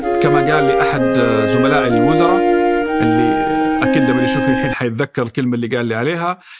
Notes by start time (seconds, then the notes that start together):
0.00 C#4 F4 G#4 F5
0.46 G4 A#4
0.94 C4 G#4 C5 D#5
1.87 D4 F4 A#4 F5
2.84 D#4 G5
3.80 C4 C5 G#5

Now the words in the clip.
كما قال لي أحد آه، زملائي الوزراء اللي أكيد لما يشوفني الحين حيتذكر الكلمة اللي قال لي عليها.